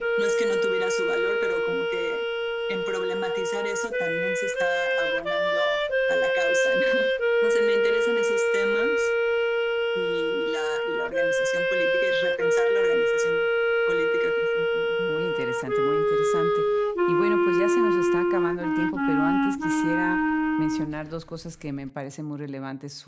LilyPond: \new Staff \with { instrumentName = "clarinet" } { \time 4/4 \tempo 4 = 92 ais'1~ | ais'2 b'4 c''4 | d''4 c''2 ais'4~ | ais'1~ |
ais'4 c''2 ais'4~ | ais'1 | gis'2 f'2~ | f'8 dis'8 cis'4 dis'2 | }